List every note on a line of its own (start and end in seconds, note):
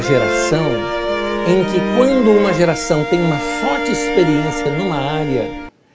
0.00 0.54 A3
0.00 1.55 F4
0.00 0.54 C5
0.00 0.51 F5
0.51 1.06 A#3
0.51 2.10 A#4
0.51 1.54 D5
1.07 1.58 G#3
1.58 2.08 G3
1.58 3.13 D#4
1.58 2.06 D#5
2.06 2.59 G#3
2.06 2.60 C5
2.06 5.69 F5
2.60 5.69 A#3
2.60 5.69 A#4
3.13 5.69 D4